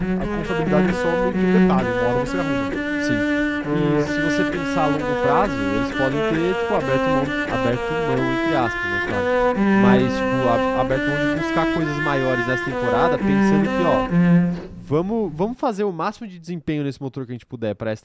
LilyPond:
\new Staff \with { instrumentName = "cello" } { \time 4/4 \tempo 4 = 132 fis8 gis8 ais8 fis8 b4 fis4 | b4 cis'4 d'2 | d4 d'4 cis'4 b4 | cis'4 d'8 a8 ais4 c'4 |
d'8 c'8 ais4 e'4 f'4 | b4 g4 c'2 | d'4 e'4 f'2 | b4 g4 c'4 f4 | }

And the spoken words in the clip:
a confiabilidade é só meio que um detalhe. Uma hora você arruma. Sim. E se você pensar a longo prazo, eles podem ter, tipo, aberto mão, aberto mão entre aspas, né, claro. Mas, tipo, a- aberto mão de buscar coisas maiores nessa temporada, pensando que, ó, vamos, vamos fazer o máximo de desempenho nesse motor que a gente puder para essa